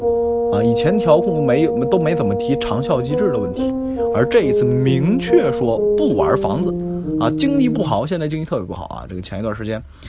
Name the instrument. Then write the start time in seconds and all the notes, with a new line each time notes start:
tuba
0.00 A#3
3.09 B3
3.56 C4
3.96 A#3
4.41 G#3
4.85 F3
5.26 A#3
5.75 G#3
6.16 G3
6.60 F3
7.03 D#3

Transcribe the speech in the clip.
啊，以前调控没有都没怎么提长效机制的问题，而这一次明确说不玩房子。啊，经济不好，现在经济特别不好啊，这个前一段时间